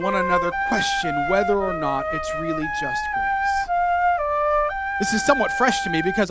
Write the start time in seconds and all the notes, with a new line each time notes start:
0.00 C5
0.51 G5
1.02 F5
1.58 D#5
2.61 G#5
3.13 G5
3.67 F5
4.18 D5
4.68 G5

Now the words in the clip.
one another question whether or not it's really just grace. This is somewhat fresh to me because